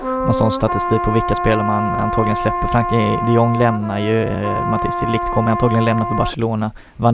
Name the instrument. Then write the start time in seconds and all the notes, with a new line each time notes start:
trombone
0.00 C4
0.67 F4
3.80 E4
4.43 F4